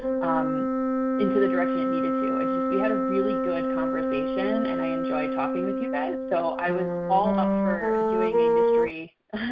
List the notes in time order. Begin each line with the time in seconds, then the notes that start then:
0.00 C4
6.67 F3
7.22 G3
7.79 A3
8.31 A#3